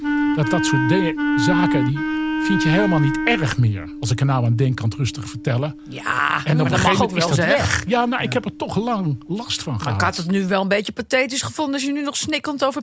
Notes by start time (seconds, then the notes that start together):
0.00 D4
0.39 D#4
1.14 D4
1.92 D#4
3.46 D4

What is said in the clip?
Dat dat soort dingen, zaken, die vind je helemaal niet erg meer. Als ik er nou aan denk, kan het rustig vertellen. Ja, En maar op een dat gegeven moment is wel dat zeggen. weg. Ja, nou, ik heb er toch lang last van Maar gehad. ik had het nu wel een beetje pathetisch gevonden als je nu nog snikkend over